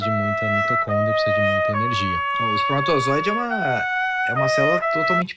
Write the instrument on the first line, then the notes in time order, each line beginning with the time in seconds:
trumpet
0.00 E5
0.88 D#5
1.73 C#5
3.49 F#5
4.35 D#5
4.80 E5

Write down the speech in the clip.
de muita mitocôndria, precisa de muita energia. O espermatozoide é uma é uma célula totalmente